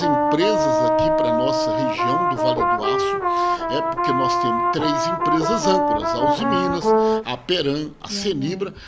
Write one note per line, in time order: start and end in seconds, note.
0.00 0.39 D4
0.39 1.97 D#4
1.97 2.36 F4
2.36 2.57 D#4
2.59 2.79 F4
2.82 3.21 G4
3.21 3.59 F4
3.59 3.96 E4
3.96 4.77 F4
4.81 5.20 E4
5.20 5.40 F4
5.42 5.61 E4
5.61 6.01 D4
6.01 6.18 E4
6.18 6.39 D4
6.40 6.80 C#4
6.82 7.22 A3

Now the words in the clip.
empresas aqui para a nossa região do Vale do Aço, é porque nós temos três empresas âncoras, a Uzi Minas, a Peram, a Senibra,